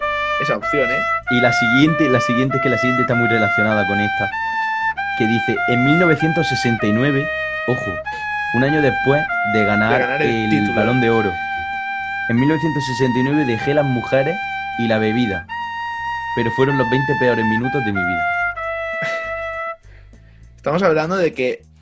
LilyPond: \new Staff \with { instrumentName = "trumpet" } { \time 4/4 \tempo 4 = 97 d''4 e''4 f''4 d''4 | e''4 f''4 g''4 a''4 | g''4 f''4 g''4 dis''4~ | dis''4 gis''4 g''4 f''4 |
g''1 | ais''4. gis''8 g''2~ | g''4 ais''2 a''4~ | a''8 g''8 f''4 e''2 | }